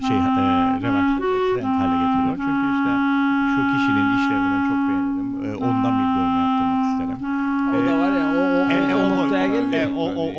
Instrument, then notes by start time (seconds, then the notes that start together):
clarinet
0.00 C4
0.80 C#4
1.19 F#4
1.59 C4
2.36 C#4
5.57 C4
7.20 C#4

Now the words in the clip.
şey e, revaçta e, trend hale getiriyor. Çünkü işte şu kişinin işlerini ben çok beğenirim. E, ondan bir dövme yaptırmak isterim. O da var ya o o, E, e, o, o, geldi. e, o, o, Tabii.